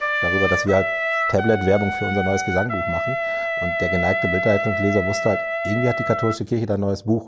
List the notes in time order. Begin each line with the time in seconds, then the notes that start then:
0.00 D5
0.67 E5
1.37 F#5
2.68 E5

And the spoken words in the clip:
darüber, dass wir halt Tablet-Werbung für unser neues Gesangbuch machen. Und der geneigte Bildleitungsleser wusste halt, irgendwie hat die katholische Kirche da ein neues Buch